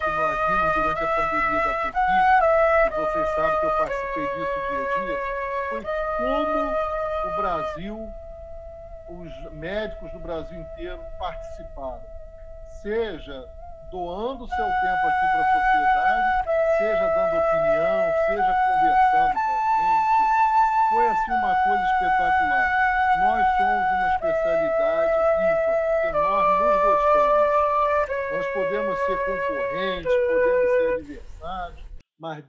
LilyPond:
\new Staff \with { instrumentName = "flute" } { \time 4/4 \tempo 4 = 62 dis''4 e''4 fis''8 e''8 dis''4 | cis''2 dis''2 | e''1~ | e''2. fis''4~ |
fis''4 e''2 fis''4 | a''2 fis''2~ | fis''4 e''2 d''4~ | d''4 cis''2 b'4 | }